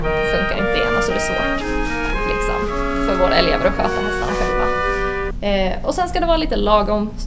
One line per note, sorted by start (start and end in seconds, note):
0.00 0.53 D#3
0.00 1.59 A#4
0.00 0.56 D#5
0.00 0.56 G5
0.56 1.10 A#3
0.56 1.09 D5
0.56 1.09 F5
1.09 1.36 D#4
1.09 1.60 D#5
1.09 1.58 G5
1.38 1.62 C#4
1.58 1.85 C4
1.58 2.12 D#4
1.58 1.87 G#4
1.58 2.64 G#5
1.85 2.12 A#3
1.85 2.14 A#4
2.14 2.67 G#3
2.14 3.74 G#4
2.14 2.67 C5
2.67 3.73 C#4
2.67 4.27 C#5
2.67 3.73 E5
3.73 4.26 A#3
3.73 4.81 F#4
3.73 4.26 F#5
4.26 5.31 B3
4.26 5.31 B4
4.26 5.31 D5
4.81 5.31 G4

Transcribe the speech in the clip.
För funkar inte det ena så är det svårt liksom, för våra elever att sköta hästarna själva. Eh, och sen ska det vara lite lagom